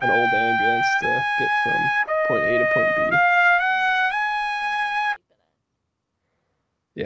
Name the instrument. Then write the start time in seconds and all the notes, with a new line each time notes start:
trumpet
0.00 G5
1.01 G#5
2.07 D#5
3.11 F5
3.59 F#5
4.11 G#5